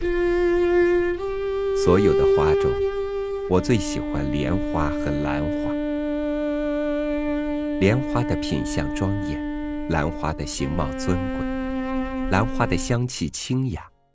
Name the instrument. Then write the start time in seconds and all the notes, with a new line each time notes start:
viola
0.01 F4
1.18 G4
3.53 D4
10.57 C4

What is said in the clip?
所有的花中，我最喜欢莲花和兰花。莲花的品相庄严，兰花的形貌尊贵，兰花的香气清雅，